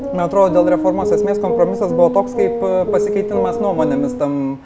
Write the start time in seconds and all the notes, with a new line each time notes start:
0.00 C#4
0.48 D#4
0.99 G#3
1.46 A#3
1.88 B3
2.34 A#3
2.85 G#3
3.33 A#3
3.75 B3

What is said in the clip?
Man atrodo, dėl reformos esmės kompromisas buvo toks kaip e, pasikeitinimas nuomonėmis tam